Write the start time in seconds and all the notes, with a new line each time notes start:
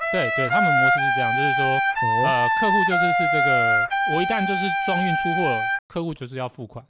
0.00 E5
0.49 F5
0.97 G5
1.95 A5
2.90 F5
3.90 G5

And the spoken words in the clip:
对对，他们模式是这样，就是说，哦、呃，客户就是是这个，我一旦就是装运出货了，客户就是要付款。